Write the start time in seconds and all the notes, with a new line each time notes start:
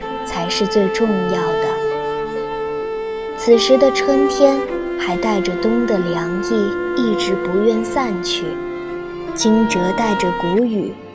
0.01 A4
3.50 G4
4.69 F4
9.39 A#4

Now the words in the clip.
才是最重要的。此时的春天。还带着冬的凉意，一直不愿散去。惊蛰带着谷雨，